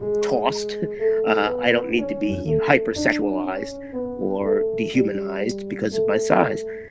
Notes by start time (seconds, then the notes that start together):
0.00 G#3
0.98 A3
1.45 B3
1.97 C#4
2.45 A3
2.95 D4
3.44 C#4
3.92 B3
4.44 A3
4.93 G3
5.91 A3